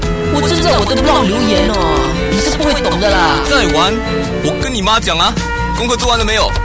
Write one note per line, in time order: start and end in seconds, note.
0.00 0.86 E3
0.00 0.88 B3
0.00 0.86 G#4
0.00 0.87 E5
0.86 1.29 A3
0.86 1.30 C4
0.86 1.28 E4
0.86 1.27 C5
1.27 1.71 B3
1.27 1.71 D4
1.27 1.51 G4
1.27 1.70 D5
1.54 1.75 F4
1.71 2.58 C4
1.71 2.15 E4
1.71 2.14 G4
1.71 2.15 E5
2.15 3.01 D4
2.15 2.57 A4
2.15 2.59 F#5
2.57 3.02 B3
2.57 3.00 B4
2.57 3.46 G5
3.01 3.44 C#4
3.01 3.43 E4
3.01 4.72 A4
3.43 3.86 D4
3.43 3.87 D4
3.43 3.89 F#5
3.86 4.29 A3
3.86 4.29 C#4
3.86 4.32 E5
4.29 4.72 D3
4.29 4.72 F#4
4.29 4.74 D5